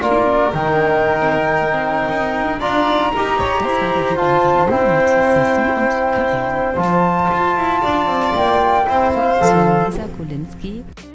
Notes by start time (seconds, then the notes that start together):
0.00 A#3 F4 A#4 D5
0.52 D#3 D#4 G5
2.08 D#4
2.59 D4 F4 D5 A#5
3.12 D#4 G4 A#4
3.38 C#5
3.63 E4 C5
4.15 F4 A5
4.69 C4 E4 G5
6.75 F3 F4 A5
7.31 F4
7.56 E4
7.81 D4 D5
8.06 C4
8.34 A#3 G5
8.85 C4 E4 C5
9.13 F5
9.40 F3 A4